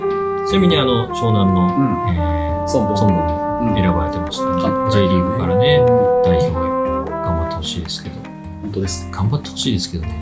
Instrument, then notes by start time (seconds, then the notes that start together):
trombone
0.00 G4
1.07 F4
2.15 D4
4.34 C4
5.44 B3
6.52 C4
7.07 E4